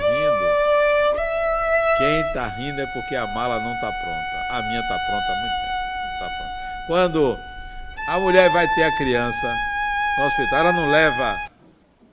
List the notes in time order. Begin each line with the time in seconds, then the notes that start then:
0.00 D5
1.17 E5
2.39 F#5
7.96 A5
9.13 G#5